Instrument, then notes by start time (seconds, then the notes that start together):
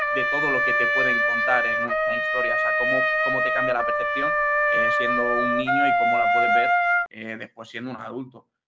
trumpet
0.00 D5
1.88 D#5
3.78 D5
5.66 F5